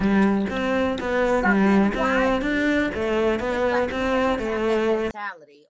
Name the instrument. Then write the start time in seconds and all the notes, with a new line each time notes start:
cello
0.00 G3
0.50 C4
1.00 B3
1.43 G3
1.94 C4
2.41 D4
2.94 A3
3.39 B3
3.91 C4
4.38 A3